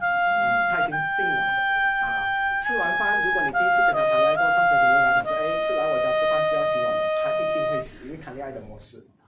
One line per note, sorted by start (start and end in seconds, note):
0.00 0.87 F5
0.91 2.63 G5
2.63 3.50 G#5
3.52 3.93 F5
3.93 4.36 D#5
4.36 5.23 F5
5.24 7.85 D#5